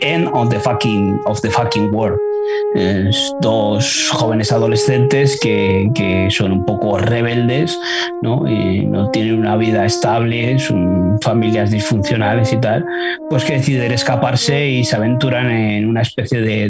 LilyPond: \new Staff \with { instrumentName = "horn" } { \time 4/4 \tempo 4 = 123 gis'2. ais'4 | gis'2 cis'2 | dis'4 gis'2 ais'4 | e'4 f'2.~ |
f'4 e'4 c'4 f'4~ | f'4 dis'2 f'4 | dis'8 d'8 c'4 f'4 dis'4 | cis'4. ais8 dis'2 | }